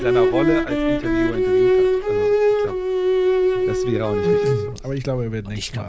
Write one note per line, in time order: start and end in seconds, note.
0.00 0.32 F#4
0.32 0.66 E4
0.68 1.02 D4
1.03 1.33 E4
1.33 2.00 F#4
2.02 2.67 G#4
2.67 4.02 F#4
4.04 4.71 G#4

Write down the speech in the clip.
seiner Rolle als Interviewer interviewt hat. Also ich glaube, das wäre auch nicht richtig so. Aber ich glaube, er wird Und ich glaube,